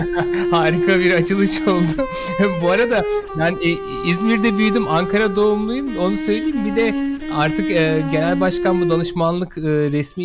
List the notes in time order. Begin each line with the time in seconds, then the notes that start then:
0.00 F4
1.31 D#4
1.97 C5
2.61 A#4
2.92 G#4
3.27 G4
5.87 D#4
6.52 C#4
7.21 D#4
7.84 C#4
8.50 F4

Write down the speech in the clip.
Harika bir açılış oldu. Bu arada ben e, İzmir'de büyüdüm, Ankara doğumluyum. Onu söyleyeyim. Bir de artık e, genel başkan bu danışmanlık e, resmi